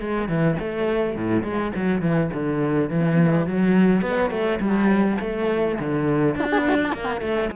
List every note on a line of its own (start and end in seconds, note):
0.00 0.28 G#3
0.28 0.57 E3
0.59 1.15 A3
1.15 1.42 A2
1.42 1.71 G#3
1.75 2.01 F#3
2.01 2.30 E3
2.33 2.89 D3
2.89 3.46 E3
3.46 4.01 F#3
4.01 4.30 B3
4.30 4.59 A3
4.60 5.18 G3
5.20 5.77 A3
5.78 6.35 D3
6.35 6.93 D4
6.93 7.21 A#3
7.21 7.49 A3